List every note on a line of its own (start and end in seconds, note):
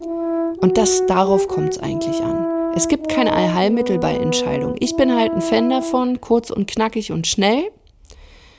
0.00 0.57 E4
0.57 1.18 F#4
1.22 1.48 G4
1.48 1.78 F#4
1.80 2.98 E4
2.98 3.59 D#4
3.61 4.82 B3
4.83 6.04 E4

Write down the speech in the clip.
Und das, darauf kommt es eigentlich an. Es gibt keine Allheilmittel bei Entscheidungen. Ich bin halt ein Fan davon, kurz und knackig und schnell,